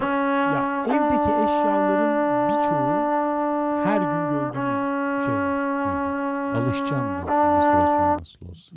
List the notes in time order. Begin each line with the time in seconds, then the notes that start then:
0.00 C#4
0.90 D4
4.54 C#4
7.27 D4